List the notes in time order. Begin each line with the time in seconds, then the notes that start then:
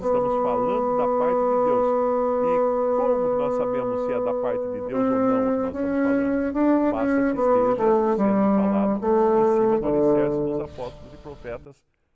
0.00 B3
4.90 C4
5.72 C#4
6.53 D4
6.95 C#4
7.34 B3
7.77 A3
8.16 G3
9.00 A3
9.80 D3